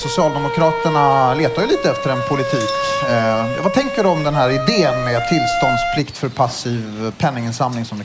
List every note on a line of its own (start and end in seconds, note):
0.01 1.71 A#4
1.71 4.29 C#5
4.31 5.16 D#5
5.16 6.00 F5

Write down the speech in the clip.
Socialdemokraterna letar ju lite efter en politik. Eh, vad tänker du om den här idén med tillståndsplikt för passiv penninginsamling som det